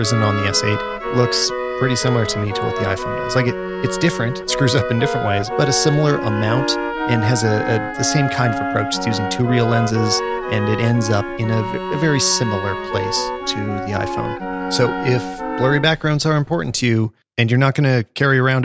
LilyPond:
<<
  \new Staff \with { instrumentName = "flute" } { \time 4/4 \tempo 4 = 121 e''2. dis''4~ | dis''8 e''8 fis''8 e''8 dis''4 cis''4~ | cis''4 dis''4 f''4 fis''4 | gis''2 fis''2 |
f''2 fis''4 f''4 | fis''8 ais''8 gis''2 ais''4~ | ais''2 a''4 gis''8 fis''8 | gis''4 fis''2. | }
  \new Staff \with { instrumentName = "oboe" } { \time 4/4 cis''4 b'4 cis''4 b'4~ | b'4 cis''4 b'4 ais'4~ | ais'4 b'2 cis''4~ | cis''8 b'8 ais'2 gis'4~ |
gis'2 ais'4 b'4 | cis''4 dis''4 cis''2~ | cis''1~ | cis''8 b'8 ais'2 a'4 | }
  \new Staff \with { instrumentName = "clarinet" } { \time 4/4 gis'2 fis'2 | gis'4 fis'2.~ | fis'2 gis'4 fis'4~ | fis'16 f'4.~ f'16 dis'2 |
cis'2. gis'4 | fis'2 f'4 fis'4~ | fis'1 | f'4 cis'2 dis'4 | }
  \new Staff \with { instrumentName = "bassoon" } { \time 4/4 cis'4 gis4 ais4 b4 | ais8 gis8 ais4 b4 fis4~ | fis4 b4 ais8 gis8 ais4 | cis'4 d'4 dis'4 c'4 |
cis'4 cis4 fis4 gis4 | ais4 b4 cis'4 fis4~ | fis4. gis8 ais8 b8 cis'4 | cis4 fis2 c'4 | }
>>